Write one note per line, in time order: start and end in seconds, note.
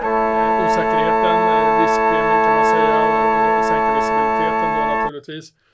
0.00 5.09 A3
0.00 5.09 E4
0.00 5.09 C#5
0.00 5.09 A5